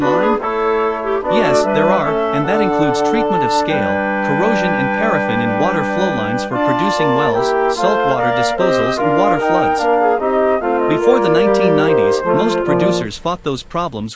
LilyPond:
<<
  \new Staff \with { instrumentName = "flute" } { \time 4/4 \tempo 4 = 147 b'4 cis''2 d''4 | e''2 fis''2 | a''4 g''2.~ | g''1 |
a''2 g''4 f''4~ | f''4 dis''4 f''4 g''4 | f''4 dis''4 f''8 dis''8 d''4~ | d''4 c''2 d''4 | }
  \new Staff \with { instrumentName = "clarinet" } { \time 4/4 fis'8 gis'8 a'4. g'8 fis'4 | b'4 a'2.~ | a'4 b'2.~ | b'1 |
d''2 g'4 c''4 | d''4 c''4 ais'2~ | ais'8 gis'8 g'4 f'2 | g'2 f'2 | }
  \new Staff \with { instrumentName = "trombone" } { \time 4/4 d'4 e'2 d'4~ | d'4 cis'4 d'2~ | d'1~ | d'1 |
f'2 e'4 f'4 | ais'4 g'4 f'4 dis'4 | d'4 dis'4 c'4 ais4~ | ais2 a4 f4 | }
  \new Staff \with { instrumentName = "bassoon" } { \time 4/4 b4 a2 b8 a8 | g4 a4 d2~ | d4 g2.~ | g1 |
d'4 ais2 a4 | ais4 c'4 d'4 dis'4 | ais4 c'4 a4 ais4 | g4 dis4 f4 ais,4 | }
>>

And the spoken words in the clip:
line? Yes, there are, and that includes treatment of scale, corrosion, and paraffin in water flow lines for producing wells, saltwater disposals, and water floods. Before the 1990s, most producers fought those problems